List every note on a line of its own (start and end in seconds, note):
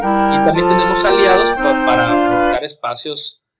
0.00 0.53 G3
0.00 0.51 E4
0.00 0.51 A#4
0.00 0.52 G5
0.51 1.05 F3
0.51 1.54 F4
0.51 1.05 A4
0.51 1.04 A5
1.05 1.56 A#3
1.05 1.56 D5
1.05 2.06 G5
1.56 2.05 C4
1.56 2.06 D#4
1.56 2.29 C5
2.05 2.56 D4
2.05 2.57 F4
2.05 2.57 F5
2.29 2.55 B4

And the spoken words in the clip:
Y también tenemos aliados para buscar espacios